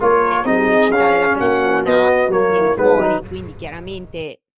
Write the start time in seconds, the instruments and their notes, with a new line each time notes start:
0.00 tuba A#3, trombone F4, horn A#4, trumpet C#5
0.44 tuba C4, trombone D#4, horn G#4, trumpet D#5
0.90 tuba C#4, trombone C#4, trumpet F5
1.37 tuba A#3, horn F#4, trumpet F#5
1.85 tuba B3, trombone B3, trumpet D#5
2.28 tuba F#3, trombone A#3, trumpet C#5
2.56 horn E4
2.76 tuba G#3, trombone B3, horn D#4, trumpet B4
2.95 tuba F#3, trombone D#4